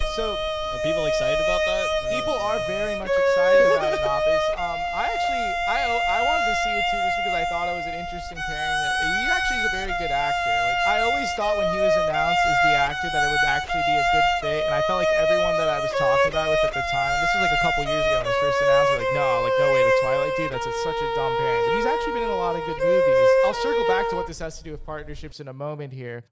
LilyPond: \new Staff \with { instrumentName = "violin" } { \time 4/4 \tempo 4 = 79 dis''1 | cis''4 dis''4 f''2~ | f''2. fis''4~ | fis''4 f''2 dis''4 |
f''4 fis''4 f''4 dis''4~ | dis''4 cis''8 dis''8 f''4. dis''8 | cis''4 c''2 ais'4~ | ais'2 c''4 ais'4 | }